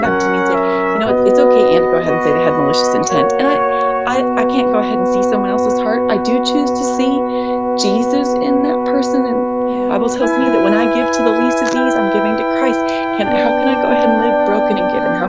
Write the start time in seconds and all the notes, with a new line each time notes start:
0.00 F#3 C#4 A#4 F#5
0.53 E5
1.04 B3 F#4 D#5
2.05 F#4 B4
3.08 A#3 C#5
4.10 B3 B4 D#5
10.19 E4 G#5
11.74 G5
13.22 B3 D4 D5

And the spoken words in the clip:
back to me and say, you know, it's okay, and to go ahead and say they had malicious intent. And I, I, I can't go ahead and see someone else's heart. I do choose to see Jesus in that person. And yeah. Bible tells me that when I give to the least of these, I'm giving to Christ. Can how can I go ahead and live broken and given? How